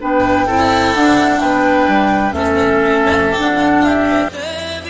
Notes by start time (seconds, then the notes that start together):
0.00 B3 D4 B4 G5
0.46 C4 E4 A4
0.94 D4 F#5
1.40 B3 B4 G5
1.87 G3
2.31 A3 C#4 A4 E5
3.37 D4 F#5
3.84 G4 E5